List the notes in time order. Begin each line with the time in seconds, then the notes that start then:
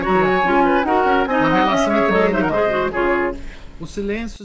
0.00 F#4 C#5 A#5
0.07 F#3
0.22 G#5
0.43 C#4 F4
0.65 B4
0.84 D#4 F#4 A#4 F#5
1.04 C#4
1.26 C4 D#4 D#5 G#5
1.49 F#5
1.68 C#4 E5
1.88 G#4 C#5
2.09 F#3 A4 D#5
2.30 D#4 C5 E5
2.41 A#4 F#5
2.47 G#3 G#4 C5 D#5
2.69 F#4
2.91 C#3 F4 G#4 C#5